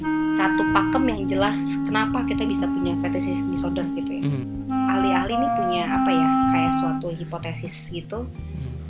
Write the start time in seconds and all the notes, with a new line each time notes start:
0.00 D#4
1.14 C#4
4.67 C4
5.27 A#3
5.86 C4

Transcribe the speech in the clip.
satu pakem yang jelas kenapa kita bisa punya fetishistic disorder gitu ya Mhm. ahli-ahli ini punya apa ya kayak suatu hipotesis gitu Mhm.